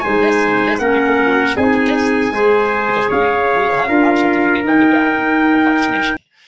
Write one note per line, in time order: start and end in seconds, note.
0.00 0.78 G#3
0.00 0.79 D#4
0.00 0.80 C5
0.00 0.77 G#5
0.78 1.55 A#3
0.78 1.56 C#4
0.78 1.56 A#4
0.78 1.55 F#5
1.56 2.31 C4
1.56 2.33 D#4
1.56 2.33 G#4
1.56 3.10 G#5
2.31 3.08 G#3
2.31 3.87 G#4
2.31 3.08 C5
3.08 3.88 C#4
3.08 3.85 C#5
3.08 4.65 F5
3.87 4.63 D4
3.87 4.62 F4
3.87 6.17 A#4
4.62 6.16 D#4
4.62 6.17 D#4
4.62 6.17 G5